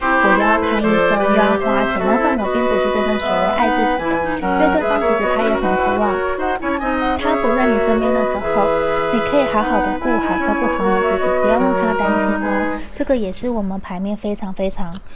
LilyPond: <<
  \new Staff \with { instrumentName = "flute" } { \time 4/4 \tempo 4 = 150 c''2 d''2 | e''2 dis''2 | e''4 fis''4 gis''4 fis''4 | e''4 dis''8 e''8 fis''4 cis''4 |
fis''8 gis''16 a''16 gis''8 fis''8 e''2 | dis''4 e''2. | fis''4 gis''2 fis''8 e''8 | dis''4 cis''4 dis''4 b'4 | }
  \new Staff \with { instrumentName = "oboe" } { \time 4/4 g'4 a'8 b'8 c''4 b'4 | c''4 a'4 b'2~ | b'2. ais'4 | b'8 cis''4 b'16 ais'16 b'4 ais'4 |
c''8 cis''8 dis''4 cis''2 | b'1~ | b'2 cis''2~ | cis''8 b'8 ais'2 gis'4 | }
  \new Staff \with { instrumentName = "clarinet" } { \time 4/4 e'2 a'4 g'4~ | g'4 fis'8 e'8 fis'2 | b4 dis'4 e'8 dis'8 cis'4 | gis'4 fis'2.~ |
fis'8 e'8 dis'4 gis'4 fis'4~ | fis'4 gis'2. | dis'4 e'2 fis'4~ | fis'2 dis'2 | }
  \new Staff \with { instrumentName = "bassoon" } { \time 4/4 c'8 b8 a4 f4 g4 | c4 c'4 b2 | gis4 b4 e4 fis4 | gis8 ais8 b8 cis'8 dis'8 e'8 fis'4 |
dis'8 cis'8 c'4 cis'8 b8 ais4 | b4 e2. | b4 e'8 dis'8 cis'8 b8 ais4 | b4 fis4 g4 gis4 | }
>>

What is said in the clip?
我又要看医生，又要花钱，那反而并不是真正所谓爱自己的。因为对方其实他也很渴望。他不在你身边的时候，你可以好好的顾好、照顾好你自己，不要让他担心哦。这个也是我们牌面非常、非常、